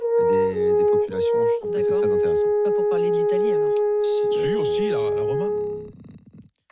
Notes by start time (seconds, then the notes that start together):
0.00 A#4
0.52 G#4
1.10 A#4
1.61 G#4